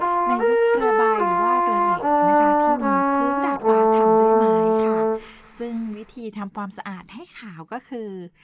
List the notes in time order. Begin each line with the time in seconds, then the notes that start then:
0.00 F4
0.39 A#4
0.80 A4
1.19 F4
2.01 D4
2.80 C#4
3.60 A3